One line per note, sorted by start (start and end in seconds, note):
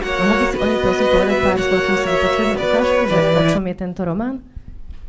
0.00 0.54 A#3
0.00 3.05 F#4
0.00 0.53 C#5
0.00 0.53 F#5
0.53 1.56 B3
0.53 1.54 B4
0.53 1.28 D#5
1.28 1.54 E5
1.56 2.54 A#3
1.56 2.56 C#5
1.56 2.05 F#5
2.05 2.56 E5
2.54 3.05 B3
2.54 3.58 B4
2.54 2.81 D5
2.81 3.07 C#5
3.09 3.58 E3
3.09 3.34 G4
3.09 3.58 D5
3.34 3.58 E4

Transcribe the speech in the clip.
Mohol by si o nej prosím povedať pár slov, kým si vypočujeme ukážku, že o čom je tento román?